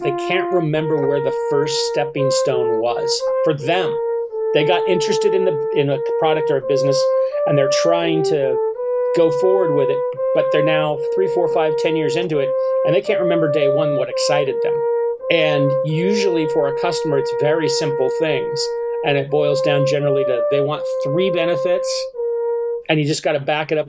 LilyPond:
\new Staff \with { instrumentName = "horn" } { \time 4/4 \tempo 4 = 84 f'4 ais'2 c''8 a'8 | ais'8 c''8 ais'4 a'2~ | a'16 ais'4 c''4 d''4 g'8 a'16~ | a'16 b'2 c''4 ais'8.~ |
ais'4~ ais'16 c''4 d''4. c''16~ | c''16 ais'4 c''4 ais'4.~ ais'16~ | ais'2. c''4 | d''4 c''2 ais'4 | }